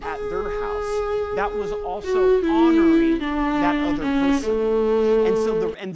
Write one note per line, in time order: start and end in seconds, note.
0.01 2.03 G#4
2.03 2.42 F#4
2.42 3.20 E4
3.20 4.00 D4
4.01 4.41 C#4
4.42 5.73 A3